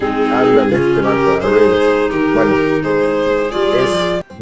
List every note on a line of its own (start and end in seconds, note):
0.00 0.69 G#3
0.00 0.70 C4
0.00 0.68 D#4
0.00 1.04 G#4
0.68 1.40 C#3
0.68 1.41 C#4
0.68 1.03 F4
1.03 1.38 G4
1.03 1.40 A#4
1.40 2.11 G#3
1.40 3.50 D#4
1.40 2.10 G#4
1.40 2.10 C5
2.10 2.81 D#3
2.10 2.80 G4
2.10 2.82 A#4
2.82 3.53 G#3
2.82 4.21 G#4
2.82 3.51 C5
3.50 3.89 G3
3.50 4.21 F4
3.50 4.21 D5
3.89 4.21 F3